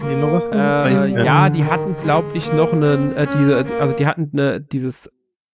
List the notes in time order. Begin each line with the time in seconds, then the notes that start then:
0.00 A#3
0.82 G3
1.22 D3
1.63 D#3
2.02 G#3
2.43 A#3
2.83 C4
3.24 C#4
3.65 A#3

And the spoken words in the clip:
Die noch was? Äh, ja, die hatten, glaube ich, noch einen, äh, diese, also die hatten ne, dieses,